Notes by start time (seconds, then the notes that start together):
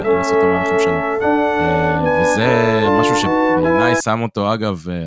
0.00 A3 C#4 A4 E5
1.20 D4 F#5
1.62 C#4
2.00 B3 B4 G#5
2.40 C#4 E4 A4 A5
2.83 D4 F4
3.22 D#4 F#4 B4
3.63 E4 G#5